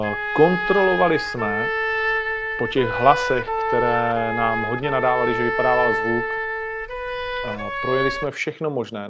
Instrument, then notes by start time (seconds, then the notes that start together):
oboe
0.02 G#4
1.37 A4
2.76 B4
3.46 A4
4.14 G#4
4.82 A4
6.88 B4
7.57 C#5